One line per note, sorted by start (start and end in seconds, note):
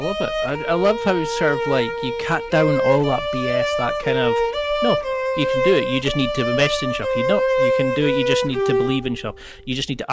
0.00 0.50 D#5
0.53 2.50 A#4
2.50 3.00 C5
3.03 4.03 D5
4.03 4.52 A#4
4.52 5.02 D5
5.03 6.03 C5
6.04 7.01 D5
7.01 8.00 C5
8.00 8.50 B4
8.53 9.03 G4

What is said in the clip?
love it. I, I love how sort of like you cut down all that BS, that kind of no, you can do it. You just need to invest in stuff. You know, you can do it. You just need to believe in stuff. You just need to